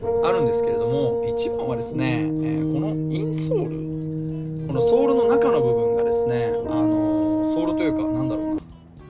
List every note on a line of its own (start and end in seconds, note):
0.02 1.90 A#3
1.90 4.73 D#3
4.73 6.64 A#3
6.65 8.55 D#4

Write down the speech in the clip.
あるんですけれども一番はですね、えー、このインソールこのソールの中の部分がですねあのー、ソールというかなんだろうな